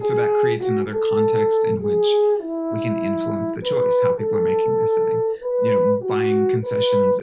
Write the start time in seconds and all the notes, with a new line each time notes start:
0.00 G#4
0.59 F#4
0.92 A4
1.80 G#4
2.39 E4
3.62 B4
4.17 A4
5.41 B4
6.01 F#4
6.62 B4